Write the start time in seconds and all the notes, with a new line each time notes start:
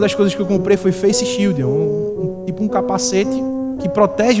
0.00 C#4
0.55 F#3
1.08 B3
1.61 G#3
2.16 F#3
2.69 B3
3.23 C4
3.78 C#4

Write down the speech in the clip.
das coisas que eu comprei foi Face Shield, um, um, tipo um capacete que protege